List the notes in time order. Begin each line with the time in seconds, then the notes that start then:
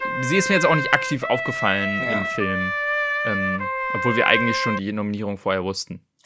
0.00 C5
1.21 E5
2.39 D5
3.59 C5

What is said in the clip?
sie ist mir jetzt auch nicht aktiv aufgefallen ja. im Film. Ähm, obwohl wir eigentlich schon die Nominierung vorher wussten.